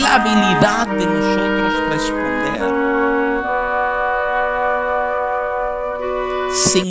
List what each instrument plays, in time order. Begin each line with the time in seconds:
0.00 bassoon G#3, clarinet B3, oboe D#4, flute G#4
0.84 bassoon G3, clarinet D#4, flute A#4, oboe A#4
1.72 bassoon G#3, flute B4
2.14 oboe G#4
2.57 bassoon A#3, clarinet C#4, oboe F#4, flute C#5
3.41 clarinet B3, bassoon B3, flute D5
5.98 clarinet F#4, oboe B4